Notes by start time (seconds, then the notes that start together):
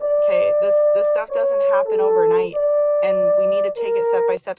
0.00 D5
1.28 C#5
1.85 A4
2.53 D5
3.76 A#4